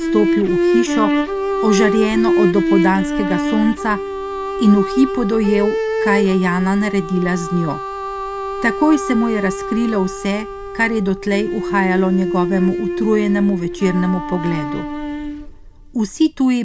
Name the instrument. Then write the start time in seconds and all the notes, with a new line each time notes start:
viola
0.00 E4
0.47 F4
0.86 D4
1.26 G4
2.13 F4
2.53 E4
2.93 D4
3.77 G4
5.43 A4
6.27 G4
11.30 F4
13.78 D4